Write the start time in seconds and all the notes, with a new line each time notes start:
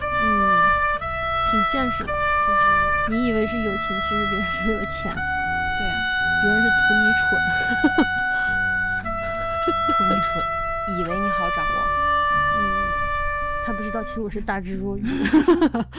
0.00 D5
1.00 E5
2.06 D5
3.10 E5
5.15 F#5
9.04 E5
11.09 D5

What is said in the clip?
嗯，挺现实的。就是你以为是友情，其实别人是为了钱。对啊，别人是图你蠢，图你蠢，以为你好掌握。嗯，他不知道，其实我是大智若愚。